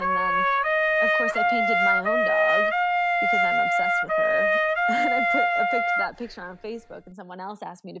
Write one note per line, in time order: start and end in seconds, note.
0.00 0.63 C#5
0.63 1.31 D#5
1.34 2.02 F5
2.04 2.71 D#5
2.71 4.07 F5
4.08 4.75 D#5
4.75 6.12 F5